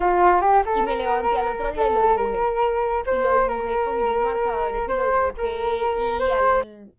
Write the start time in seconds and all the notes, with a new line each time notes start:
0.00 F4
0.41 G4
0.65 A4
0.86 A#4
1.76 A4
2.16 A#4
3.06 C5
3.48 A#4
4.88 C5
5.37 A#4
6.19 C5